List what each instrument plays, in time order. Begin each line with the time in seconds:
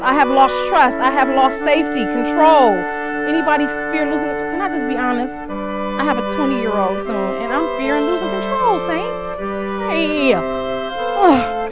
0.00 bassoon B3, clarinet F#4, oboe B4, flute D5
0.79 bassoon C#4, clarinet E4, oboe A4, flute E5
1.56 clarinet D4, bassoon D4, flute F#5
3.12 bassoon D3
5.48 bassoon G3, oboe B4, flute D5
6.24 clarinet G4
7.04 bassoon C4, oboe C5, flute E5
7.45 bassoon B3
7.80 bassoon A3, clarinet A4
8.19 bassoon G3
8.57 bassoon F3, flute D5
9.37 bassoon G3, clarinet G4, oboe B4
10.13 bassoon C4, oboe C5, flute E5
10.89 clarinet A4, flute F5
10.96 bassoon B3
11.31 bassoon A3